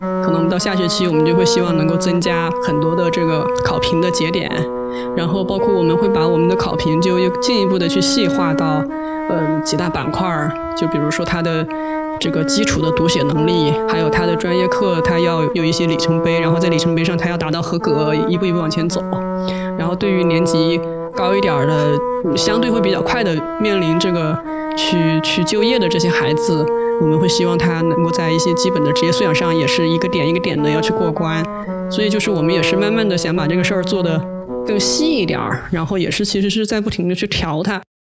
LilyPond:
\new Staff \with { instrumentName = "bassoon" } { \time 4/4 \tempo 4 = 54 fis8 gis8 ais8 fis8 b2 | b,4 ais4 b4 cis'4 | dis'4 e'4. dis'8 cis'8 b8 | a4 b4 e2 |
a8 gis8 fis4 e4 b4 | e4 e'4 dis'4 ais4~ | ais4 b2~ b8 a8 | gis8 fis8 e4 fis4 b,4 | }